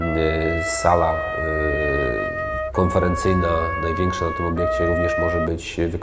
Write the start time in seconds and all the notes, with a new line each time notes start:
0.00 E5
0.89 D#5
2.74 C#5
4.56 D#5